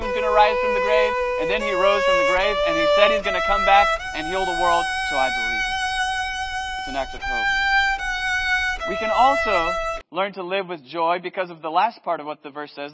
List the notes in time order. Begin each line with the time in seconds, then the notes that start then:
0.01 B4
1.59 C#5
2.40 D5
3.24 E5
3.99 F#5
7.21 G5
7.98 F#5
8.80 E5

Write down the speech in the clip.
was going to rise from the grave, and then He rose from the grave, and He said He's going to come back and heal the world, so I believe it. It's an act of hope. We can also learn to live with joy because of the last part of what the verse says.